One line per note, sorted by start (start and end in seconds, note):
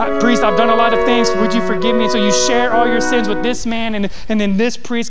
0.00 0.45 C#4
0.00 0.89 G#4
0.00 1.79 C#5
0.00 1.79 E5
0.46 0.90 B3
0.89 1.34 A#3
0.89 2.66 F#4
1.34 1.79 F#3
1.79 2.68 B3
1.79 2.68 B4
1.79 2.68 D#5
2.66 3.57 B2
2.66 3.56 D#4
2.66 3.57 F#4
2.66 3.58 B4